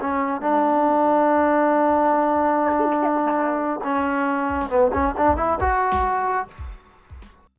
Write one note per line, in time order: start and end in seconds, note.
0.00 0.41 C#4
0.41 3.80 D4
3.84 4.69 C#4
4.69 4.91 B3
4.92 5.14 C#4
5.17 5.37 D4
5.37 5.59 E4
5.60 6.47 F#4